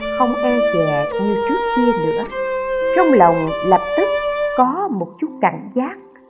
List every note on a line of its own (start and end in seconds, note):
0.00 1.11 D5
1.11 2.26 A#4
2.30 3.46 C5
3.47 4.62 D5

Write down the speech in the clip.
không e dè như trước kia nữa. Trong lòng lập tức có một chút cảnh giác.